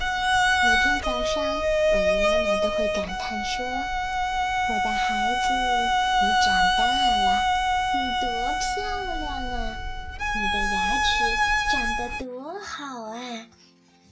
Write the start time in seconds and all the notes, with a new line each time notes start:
0.00 F#5
1.03 D#5
3.07 F#5
10.18 G#5